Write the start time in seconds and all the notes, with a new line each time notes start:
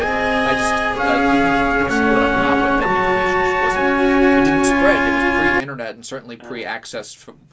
0.00 C4 G#4 D#5 G#5
0.96 C#4 C#5 F5
1.88 A3 C#4 F#5
2.36 G#3
2.80 F#3 F#4 A5
3.74 C#4 G#5
4.68 F4